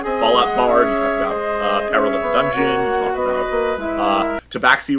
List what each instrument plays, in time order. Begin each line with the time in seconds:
0.00 bassoon C4, clarinet G#4, oboe D#5, flute G#5
0.33 bassoon G#3, flute F#5
0.67 bassoon C#4, oboe C#5, flute E5
1.28 bassoon G#3, oboe C5, flute D#5
1.88 bassoon C#4, oboe C#5, flute E5
2.21 bassoon B3
2.52 bassoon A#3, clarinet F#4, flute F#5
3.13 bassoon B3, oboe B4, flute D#5
3.50 bassoon A#3
3.77 bassoon G#3, clarinet E4, flute E5
4.10 oboe A#4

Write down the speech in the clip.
Fallout Bard, you talk about uh, Peril at the Dungeon, you talk about uh, Tabaxi